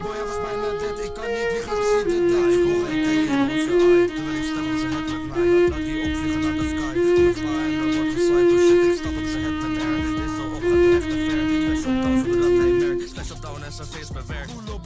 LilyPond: \new Staff \with { instrumentName = "viola" } { \time 4/4 \tempo 4 = 147 gis'2. ais'4 | gis'4 f'2 dis'4 | cis'8 dis'8 f'4 dis'2~ | dis'4 f'4 dis'2~ |
dis'4 f'4 dis'2 | f'2 dis'2~ | dis'2 f'4 dis'4~ | dis'4 c'4 f'2 | }